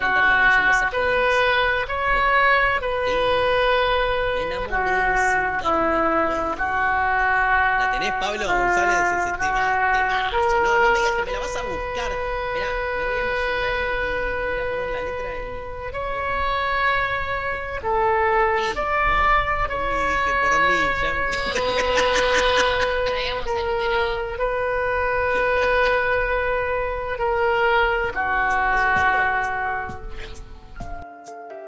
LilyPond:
\new Staff \with { instrumentName = "oboe" } { \time 4/4 \tempo 4 = 64 fis'4 b'4 cis''4 b'4~ | b'4 fis'4 e'4 fis'4~ | fis'4 f'4 fis'4 ais'4 | b'1~ |
b'4 cis''2 a'4 | d''4 cis''2 b'4~ | b'4 ais'4 b'2~ | b'4 ais'4 fis'2 | }